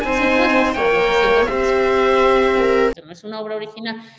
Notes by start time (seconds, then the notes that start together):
0.00 C4 D#4 C5 G#5
0.73 A#3 A#4 C#5 G5
1.45 C4 G4 C5 E5
2.58 A#4